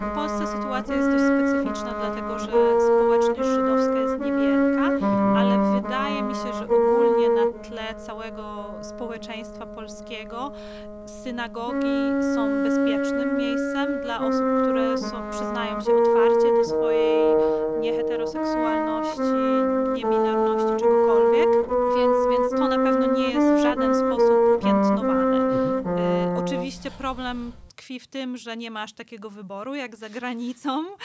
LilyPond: \new Staff \with { instrumentName = "bassoon" } { \time 4/4 \tempo 4 = 72 gis4 cis'4 gis4 ais4 | c'4 cis'4 g4 gis4 | ais4 gis2.~ | gis2 cis'2~ |
cis'4 c'4 gis4 ais4 | dis2 dis'4 c'4 | a4 ais4 b4 c'4 | d'8 c'8 ais8 g8 c'4 f4 | }